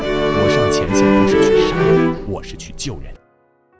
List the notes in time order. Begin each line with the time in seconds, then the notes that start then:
0.00 D3 A3 F#4 D5
0.87 G3 D4 B4
1.30 C#3 E4 A4
1.52 D#3 F#3 F#4
1.72 E3 G3 G4
1.84 A3
1.94 B3 E4